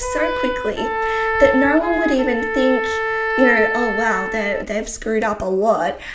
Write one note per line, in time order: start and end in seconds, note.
0.00 0.71 B4
0.76 1.81 A4
1.81 2.16 G#4
2.17 4.65 A4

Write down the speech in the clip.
so quickly that no one would even think, you know, oh wow, they've screwed up a lot